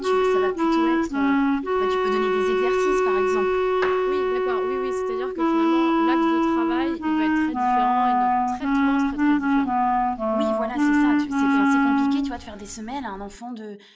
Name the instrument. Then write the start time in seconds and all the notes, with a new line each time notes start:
clarinet
0.00 F#4
0.54 E4
1.08 C#4
1.63 F#4
5.35 E4
6.99 D#4
7.51 B3
8.60 C#4
9.14 D4
9.38 C#4
9.65 B3
10.16 A3
10.74 D4
11.27 C#4